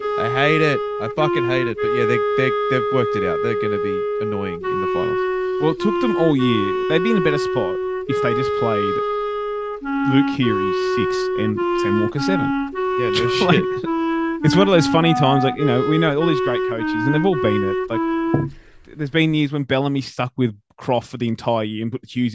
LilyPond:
\new Staff \with { instrumentName = "clarinet" } { \time 4/4 \tempo 4 = 104 gis'2 f'4 gis'4~ | gis'1 | fis'2 f'4 fis'4~ | fis'2 gis'2~ |
gis'4 cis'4 fis'2 | f'4 cis'4 fis'2 | e'4 d'8 cis'8 b4 gis'4 | fis'4 dis'4 fis'4 e'4 | }